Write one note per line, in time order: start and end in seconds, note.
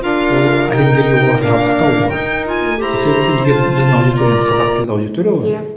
0.00 0.70 D4
0.00 0.69 F4
0.00 2.78 A#4
0.00 0.71 F5
0.70 1.39 D#4
0.70 1.42 D#4
0.70 1.41 G5
1.41 2.10 A#3
1.41 2.10 D4
1.41 2.09 F5
2.09 2.79 D#4
2.09 2.46 D#4
2.09 2.44 G5
2.46 2.77 F4
2.46 2.81 G#5
2.77 3.47 E4
2.77 3.46 G4
2.77 4.17 C5
2.77 3.44 A#5
3.44 4.84 F4
3.44 4.16 F4
3.44 4.13 A5
4.15 4.84 A#3
4.15 4.84 D5
4.15 4.84 A#5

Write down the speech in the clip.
Ол әлемдерге олар жабықтау болады. Сол себепті егер біздің аудитория енді қазақ тілді аудитория ғой иә.